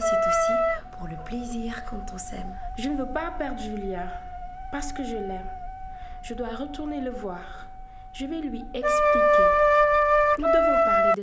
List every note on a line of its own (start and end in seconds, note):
0.00 0.77 E5
0.77 8.82 F#5
8.82 10.36 D5
10.42 11.14 E5